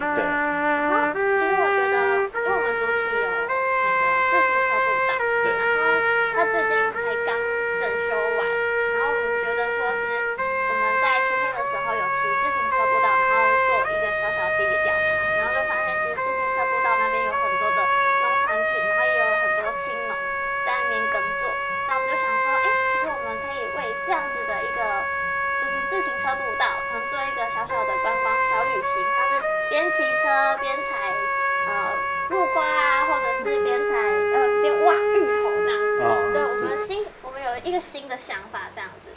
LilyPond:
\new Staff \with { instrumentName = "trumpet" } { \time 4/4 \tempo 4 = 52 d'4 g'4 ais'4 c''4~ | c''8 ais'4 a'8 ais'2~ | ais'4 c''4 cis''4 c''4 | dis''2 c''4 cis''4 |
dis''4 cis''2 c''4 | cis''1 | c''4 cis''8 dis''4 cis''4. | c''4 gis'2. | }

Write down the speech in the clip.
对，然后。其实我觉得，因为我们竹崎有那个自行车步道，对，然后它最近才刚整修完，然后我们觉得说，其实我们在前天的时候有骑自行车步道，然后做一个小小的田野调查，然后就发现其实自行车步道那边有很多的农产品，然后也有很多青农在那边耕作，那我们就想说，哎，其实我们可以为这样子的一个。就是自行车步道，可能做一个小小的观光小旅行，像是边骑车边采呃木瓜啊，或者是边采呃边挖芋头这样子。啊，对，我们新我们有一个新的想法这样子。